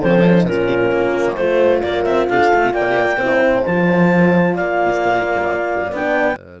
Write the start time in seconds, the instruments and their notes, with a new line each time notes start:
0.00 cello F3, horn C4 A4, clarinet C5
0.27 horn C#4
0.37 horn D#4
0.45 cello A#2, horn C#4 F4, clarinet A#4
0.91 cello A#3
1.34 cello A3, horn F4 C5, clarinet C5
1.82 cello A#3, horn A#4, clarinet D5
2.04 cello C4, clarinet E5
2.28 cello D4, horn A4, clarinet F5
2.53 cello A3
2.73 cello A#3, horn D5, clarinet G5
3.17 cello C4, horn E4 C5
3.63 cello F3, horn F4, clarinet A5
4.55 cello A#3, horn D5, clarinet F5
5.91 cello B3, horn D4, clarinet G5